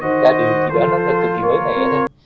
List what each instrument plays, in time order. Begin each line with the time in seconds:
0.00 tuba D#3, trombone F#4, horn C5, trumpet D#5
0.69 tuba F3, trombone F4, horn A4, trumpet C5
1.41 tuba A#3, horn A#4, trumpet C#5
1.75 tuba C4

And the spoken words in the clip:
Ra điều gì đó nó được cực kỳ mới mẻ thôi.